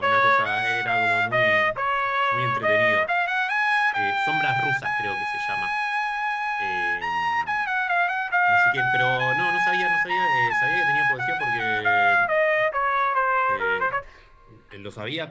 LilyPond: \new Staff \with { instrumentName = "trumpet" } { \time 4/4 \tempo 4 = 137 cis''4 fis''4 f''4 dis''4 | cis''2 dis''4 f''8 fis''8 | gis''4 g''2 gis''4~ | gis''1 |
ais''4 gis''8 fis''8 f''8 fis''8 f''4 | fis''4 gis''2 ais''4 | gis''4. fis''8 gis''8 fis''8 f''4 | dis''4 cis''4 c''4 ais'8 c''16 cis''16 | }